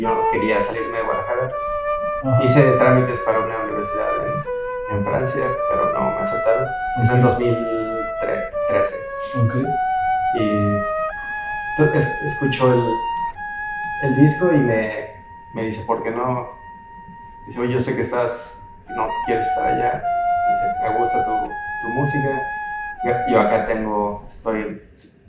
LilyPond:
\new Staff \with { instrumentName = "flute" } { \time 4/4 \tempo 4 = 81 a'8 b'8 cis''4 d''4 e''8 d''8 | cis''4 d''4 b'4 cis''8 d''8 | e''4 fis''4 e''4. d''8 | cis''4 fis''4 dis''4 gis''4~ |
gis''4 ais''4 gis''2 | ais''1~ | ais''4. fis''16 ais''16 fis''4 f''4 | fis''4 gis''2 fis''4 | }